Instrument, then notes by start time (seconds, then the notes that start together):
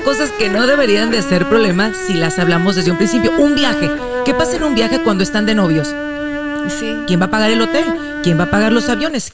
cello
0.00 A4
0.28 G#4
0.41 F#4
0.57 F4
0.84 D#4
1.13 C#4
1.71 F#4
2.88 E4
3.41 D4
3.98 B3
4.59 E4
5.14 D4
7.43 E4
7.96 D4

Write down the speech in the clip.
cosas que no deberían de ser problemas si las hablamos desde un principio. Un viaje. ¿Qué pasa en un viaje cuando están de novios? Sí. ¿Quién va a pagar el hotel? ¿Quién va a pagar los aviones?